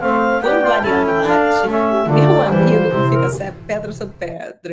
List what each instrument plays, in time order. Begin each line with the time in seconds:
0.00 double bass A3, trombone C4, horn C5, clarinet F5
0.40 double bass B3, trombone G4, horn D5, clarinet G5
0.63 trombone F4
0.81 double bass C#4, trombone E4, horn A4, clarinet A5
1.06 clarinet G5
1.22 double bass D4, trombone D4, clarinet F5
1.65 double bass A3, trombone C#4
1.71 clarinet E5
1.89 horn G4
2.05 double bass D3, trombone A3, horn F4, clarinet D5
2.49 double bass E3, trombone G3, horn G4, clarinet C5
2.70 horn F4
2.91 double bass C3, trombone C4, horn E4
3.12 clarinet A#4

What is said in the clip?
Porque quando o Ariano late, meu amigo, não fica pedra sobre pedra.